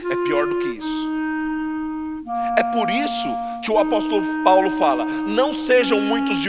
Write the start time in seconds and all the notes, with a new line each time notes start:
0.00 F4
0.76 D#4
2.23 A#3
3.70 D#4
5.74 C#4